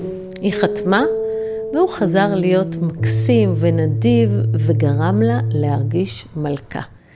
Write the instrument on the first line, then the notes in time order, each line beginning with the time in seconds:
tuba
0.00 F#3
0.49 G#3
0.97 A3
1.96 E3
2.99 A2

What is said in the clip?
היא חתמה, והוא חזר להיות מקסים ונדיב, וגרם לה להרגיש מלכה.